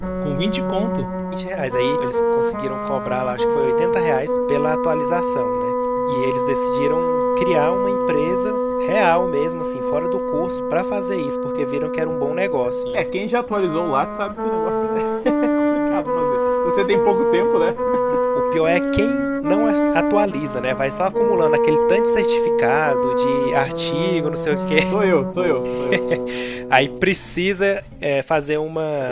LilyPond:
\new Staff \with { instrumentName = "bassoon" } { \time 4/4 \tempo 4 = 71 fis2 b8 ais8 gis4 | ais4 b2.~ | b1~ | b1 |
gis4 a4 d'4 b4 | ais4 b4 cis'4 d'4 | gis4 ais2 b4 | e4 fis4 b,2 | }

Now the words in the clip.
Com 20 conto. 20 reais. Aí eles conseguiram cobrar lá, acho que foi 80 reais pela atualização, né? E eles decidiram criar uma empresa real mesmo, assim, fora do curso, para fazer isso, porque viram que era um bom negócio. É, quem já atualizou o Lattes sabe que o negócio é complicado fazer. Se você tem pouco tempo, né? o pior é quem não atualiza, né? Vai só acumulando aquele tanto de certificado, de artigo, não sei o quê. Sou eu, sou eu, sou eu. Aí precisa é, fazer uma.